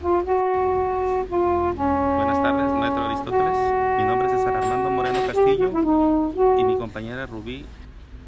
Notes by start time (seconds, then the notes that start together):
0.00 F4
0.23 F#4
1.26 F4
1.73 C#4
3.26 F#4
5.31 G4
5.56 F#4
5.71 E4
5.83 D#4
6.33 F#4